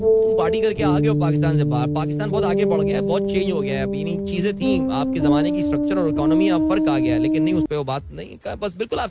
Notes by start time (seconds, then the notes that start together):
0.00 A3
0.78 D3
2.30 G3
4.60 C4
5.19 D4
6.15 D#4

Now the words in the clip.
तुम पार्टी करके आ गए हो पाकिस्तान से बाहर। पाकिस्तान बहुत आगे बढ़ गया है, बहुत चेंज हो गया है। अभी यानी चीज़ें थी, आपके जमाने की स्ट्रक्चर और इकोनॉमी अब फ़र्क आ गया है। लेकिन नहीं, उस पर वो बात नहीं, बस बिल्कुल आप